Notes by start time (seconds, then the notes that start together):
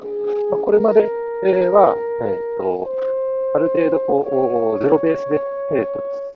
0.00 G#4
0.68 A#4
2.82 C5
4.23 C#5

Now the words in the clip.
まあ、これまでは、えっと、ある程度こう、ゼロベースで、えーと、